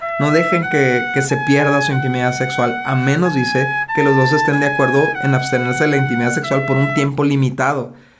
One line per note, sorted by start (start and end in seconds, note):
0.00 0.62 E5
0.62 1.26 F#5
1.28 1.91 G#5
1.91 3.20 F#5
3.22 3.87 G#5
3.88 4.51 A5
4.51 5.14 G#5
5.14 6.43 F#5
6.43 7.07 E5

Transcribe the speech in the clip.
No dejen que, que, se pierda su intimidad sexual, a menos dice que los dos estén de acuerdo en abstenerse de la intimidad sexual por un tiempo limitado